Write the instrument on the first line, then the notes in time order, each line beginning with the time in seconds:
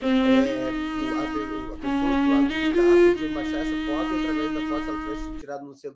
viola
0.01 C4
0.45 D#4
1.83 C#4
2.49 D#4
2.74 F4
3.15 D#4